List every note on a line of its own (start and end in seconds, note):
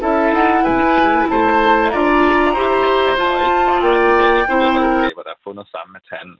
0.00 0.32 C#4
0.00 1.91 E4
0.00 0.63 A4
0.00 0.33 E5
0.32 0.61 D#4
0.32 0.64 F#5
0.61 1.25 E4
0.61 1.27 B4
0.61 1.28 G#5
1.29 1.93 A3
1.29 1.92 C5
1.29 1.89 A5
1.89 2.56 D4
1.89 2.55 F4
1.89 2.53 D5
1.89 3.17 A#5
2.53 3.17 E4
2.53 3.16 G4
2.53 3.80 C5
3.16 4.44 F4
3.16 3.81 F4
3.16 3.82 A5
3.81 4.45 A#3
3.81 4.47 D5
3.81 5.09 G5
4.48 5.09 C4
4.48 5.09 E4
4.48 4.80 C5
4.81 5.09 A#4